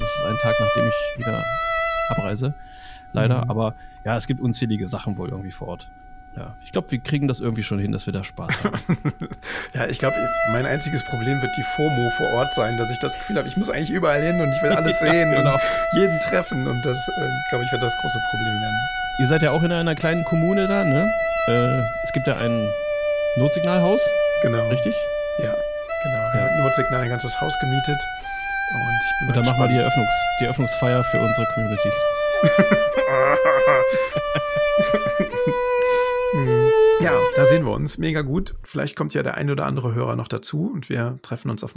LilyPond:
\new Staff \with { instrumentName = "violin" } { \time 4/4 \tempo 4 = 51 d''4 e''4 fis''2~ | fis''1~ | fis''8 e''8 fis''2. | e''2 fis''2~ |
fis''4 e''2 d''4~ | d''2 e''4 fis''4 | g''4 f''4 e''4 d''4 | c''4 d''4 b'4 a'8 b'16 c''16 | }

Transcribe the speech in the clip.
Das ist ein Tag, nachdem ich wieder abreise. Leider. Mhm. Aber ja, es gibt unzählige Sachen wohl irgendwie vor Ort ja, ich glaube, wir kriegen das irgendwie schon hin, dass wir da Spaß haben. ja, ich glaube, mein einziges Problem wird die FOMO vor Ort sein, dass ich das Gefühl habe, ich muss eigentlich überall hin und ich will alles ja, sehen genau. und jeden treffen. Und das, äh, glaube ich, wird das große Problem werden. Ihr seid ja auch in einer kleinen Kommune da, ne? Äh, es gibt ja ein Notsignalhaus. Genau. Richtig? Ja, genau. Ja. Mit Notsignal ein ganzes Haus gemietet. Und ich bin Und dann machen wir die, Eröffnungs-, die Eröffnungsfeier für unsere Community. Mhm. Ja, da sehen wir uns. Mega gut. Vielleicht kommt ja der ein oder andere Hörer noch dazu und wir treffen uns auf